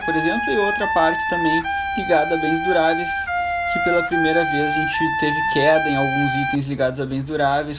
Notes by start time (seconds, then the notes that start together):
0.00 G#5
0.80 A5
1.64 G5
3.27 F5
4.11 G5
4.92 A5
5.74 G5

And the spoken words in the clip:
por exemplo, e outra parte também ligada a bens duráveis, que pela primeira vez a gente teve queda em alguns itens ligados a bens duráveis,